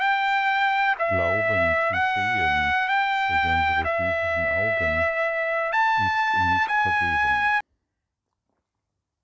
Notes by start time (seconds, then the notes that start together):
0.00 G5
0.98 E5
1.93 F#5
2.88 G5
3.84 E5
5.72 A5
6.68 G#5